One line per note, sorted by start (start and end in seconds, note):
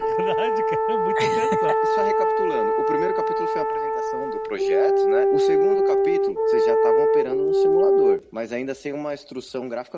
0.00 4.55 A4
4.56 6.35 G4
6.35 7.26 A4
7.28 8.19 G4